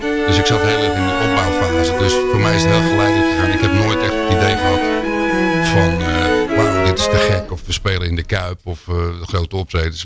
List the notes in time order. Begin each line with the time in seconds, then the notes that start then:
0.00 D4 A4 F#5
0.95 A#3 C#4 C#5
1.40 B3 D4 B4
1.68 E4
1.94 F#4
2.40 E3 E4 G#5
2.89 E4
3.36 D#4
3.59 C#4 C#5
3.85 B3
4.08 A3 F#5
4.55 B3 D#4 B4
4.79 A3
5.00 G#3 E4 G#5
5.31 F#3
5.51 E3
5.99 B3 D#4 F#5
6.25 A4
6.46 C#4 E4 G#4 E5
6.71 F#4 A#4
6.95 G#3 G#4 C5 D#5